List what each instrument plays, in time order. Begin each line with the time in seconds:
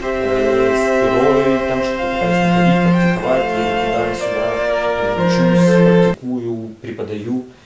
0.00 cello C4, viola G4, violin C5 E5
1.96 viola F4, violin F5
2.21 cello F3
2.93 violin G5
3.21 cello A3, violin F5
4.18 cello A#3, violin D5
4.68 violin A#4
5.16 cello F3, violin C5
5.66 violin A4